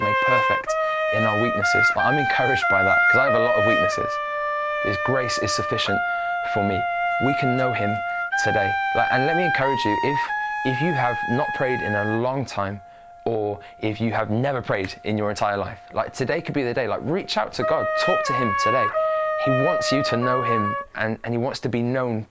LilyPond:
\new Staff \with { instrumentName = "trumpet" } { \time 4/4 \tempo 4 = 92 c''4 dis''4. f''8 g''4 | f''4 dis''4 d''2~ | d''4 f''2.~ | f''8. g''2 ais''4 gis''16~ |
gis''2~ gis''8. f''4~ f''16~ | f''1~ | f''2. dis''4 | cis''4 dis''2 cis''4 | }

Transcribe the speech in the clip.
made perfect in our weaknesses. Like I'm encouraged by that because I have a lot of weaknesses. His grace is sufficient for me. We can know Him today. Like, and let me encourage you if if you have not prayed in a long time, or if you have never prayed in your entire life, like today could be the day. Like reach out to God, talk to Him today. He wants you to know Him, and, and He wants to be known